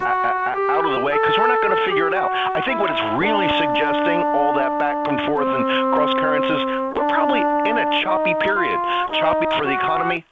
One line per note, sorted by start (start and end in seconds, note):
0.00 0.53 F#4
0.53 1.07 G4
1.10 1.89 A4
1.89 2.14 G4
2.14 2.67 F#4
2.67 3.21 E4
3.23 5.35 D4
5.35 6.95 C4
6.96 8.03 D4
8.03 8.55 D#4
8.55 9.09 F4
9.10 9.63 D#4
9.64 10.17 F#4